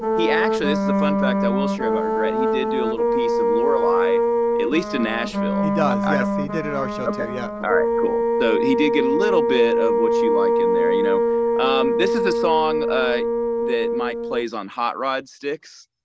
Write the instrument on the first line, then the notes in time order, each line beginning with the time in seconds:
bassoon
0.00 A3
0.61 G3
1.78 A3
2.96 A#3
4.71 G#3
5.32 G3
6.47 G#3
7.67 A#3